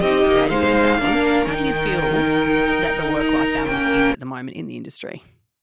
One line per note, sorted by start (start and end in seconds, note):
0.00 0.25 C4
0.00 1.00 D#4
0.00 0.49 G4
0.00 0.48 D#5
0.25 0.49 A#3
0.48 0.98 G#3
0.48 0.98 C5
0.48 1.46 F5
0.98 1.46 A#3
0.98 1.45 D4
0.98 4.15 A#4
1.45 2.68 D#3
1.45 3.65 D#4
1.45 3.20 G5
2.68 3.65 D#4
3.20 3.65 A#5
3.65 4.15 A#3
3.65 4.15 C#4
3.65 4.14 G5